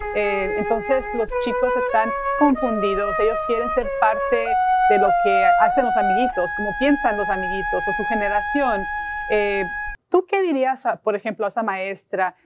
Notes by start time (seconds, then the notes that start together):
0.00 G#4
1.30 B4
1.89 C#5
2.54 D#5
3.82 C#5
4.44 F#5
5.07 F5
5.68 F#5
6.32 G#5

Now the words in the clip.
Eh, entonces los chicos están confundidos, ellos quieren ser parte de lo que hacen los amiguitos, como piensan los amiguitos o su generación. ¿Tú qué dirías, por ejemplo, a esa maestra?